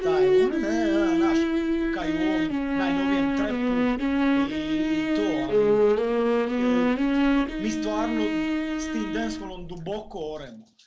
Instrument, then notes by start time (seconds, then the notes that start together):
viola
0.00 F#4
0.50 E4
2.00 D#4
2.49 C#4
3.48 B3
3.99 C#4
4.49 D#4
5.49 G#3
5.98 A#3
6.47 B3
6.97 C#4
7.47 D#4